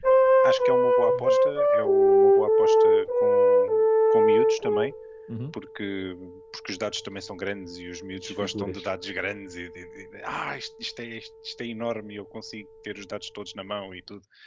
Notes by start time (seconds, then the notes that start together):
0.03 C5
0.58 B4
1.23 C5
1.55 D5
1.84 G4
2.44 A4
3.08 B4
3.67 A4
4.62 G#4
4.89 A4